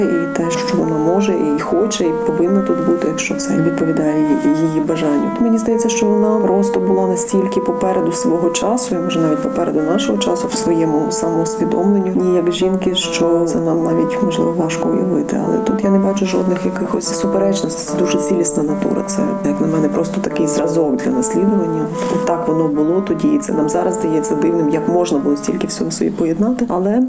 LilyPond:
\new Staff \with { instrumentName = "bassoon" } { \time 4/4 \tempo 4 = 74 cis'8 b8 a4 gis8 ais8 c'4 | cis'4 dis'4 e'4 ais4~ | ais4 b2 c'4 | cis'8 b8 a2 gis8 fis8 |
e4 b4 e4 a8 g8 | fis4 e4 d4 g4~ | g4 d4 a4 b4 | gis4 a2 gis4 | }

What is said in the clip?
і те, що вона може і хоче, і повинна тут бути, якщо це відповідає її бажанню. Мені здається, що вона просто була настільки попереду свого часу, і може навіть попереду нашого часу в своєму самоусвідомленні, як жінки, що це нам навіть можливо важко уявити. Але тут я не бачу жодних якихось суперечностей. Це дуже цілісна натура. Це як на мене, просто такий зразок для наслідування. От так воно було тоді, і це нам зараз здається дивним, як можна було стільки всього собі поєднати. Але